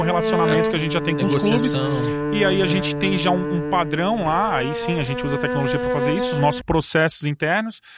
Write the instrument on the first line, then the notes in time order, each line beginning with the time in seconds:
cello
0.00 A3
0.74 D3
4.29 A#3
5.06 B3